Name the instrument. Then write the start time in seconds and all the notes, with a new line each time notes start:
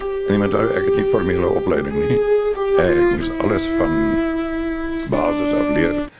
viola
0.00 G4
1.91 G#4
2.55 G4
2.85 F4
3.19 E4
5.11 D4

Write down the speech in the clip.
en iemand onthou ek het nie formele opleiding nie. Ek moes alles van basis af leer,